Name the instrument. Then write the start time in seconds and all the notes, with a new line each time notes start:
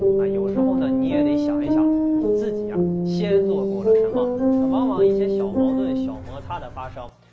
tuba
0.00 G3
0.55 C4
1.10 D4
1.66 D#4
2.21 G#3
2.74 F3
3.29 G3
3.84 A3
4.13 B3
4.39 C4
4.96 G3
5.54 C4